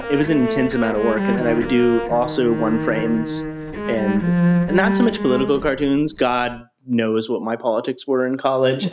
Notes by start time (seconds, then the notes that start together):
0.00 A#3
0.26 A3
0.73 A#3
0.95 G#3
1.17 G3
1.38 D#3
1.64 A#3
2.10 D#3
3.76 G#3
3.97 G3
4.21 F3
4.67 G3
5.14 G#3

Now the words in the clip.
an, it was an intense amount of work, and then I would do also one frames and not so much political cartoons. God knows what my politics were in college.